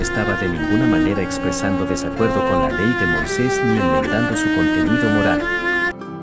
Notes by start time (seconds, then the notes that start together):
0.01 F4
0.56 D#4
1.10 C#4
2.17 C4
2.70 F4
3.25 G4
3.77 C4
4.06 D4
4.32 D#4
4.86 D4
5.40 F4